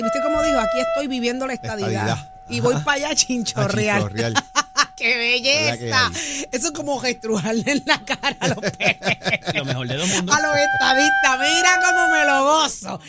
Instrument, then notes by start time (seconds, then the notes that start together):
clarinet
0.00 E5
1.02 F#5
10.37 G5
11.37 F#5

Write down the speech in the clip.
¿Viste cómo dijo? Aquí estoy viviendo la estadidad. Estadidad. Y voy para allá a chinchorreal. chinchorreal. ¡Qué ¿Verdad que belleza! Eso es como gestruarle en la cara a los peces. Lo mejor de dos mundos. A los estadistas, mira cómo me lo gozo.